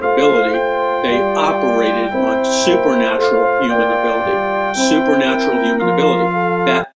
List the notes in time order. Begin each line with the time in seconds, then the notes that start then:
0.00 A3 F4 C5 F5
0.52 G5
1.09 G3 D5
2.10 C4 E4 C5
2.68 A#3
3.16 A3 F4 F5
3.69 A#3 D5 G5
4.25 G3
4.75 C4 E4 C5
5.27 A#4
5.79 F3 F4 F5
6.33 A4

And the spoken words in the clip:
ability, they operated on supernatural human ability, supernatural human ability that